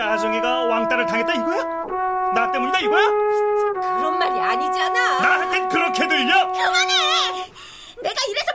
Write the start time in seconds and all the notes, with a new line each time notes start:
0.00 E4
1.89 F#4
2.81 G#4
3.74 F#4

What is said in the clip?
아정이가 왕따를 당했다 이거야? 나 때문이다 이거야? 그런 말이 아니잖아! 나한텐 그렇게 들려? 내가 이래서